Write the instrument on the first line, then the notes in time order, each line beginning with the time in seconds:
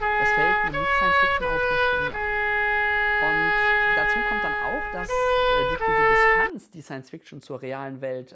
oboe
0.00 G#4
0.73 C#5
1.40 B4
2.12 G#4
5.08 B4
5.79 A4